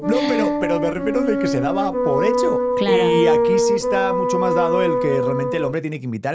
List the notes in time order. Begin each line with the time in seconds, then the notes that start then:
0.00 D4
0.95 C#4
1.90 B3
2.84 A#3
3.79 B3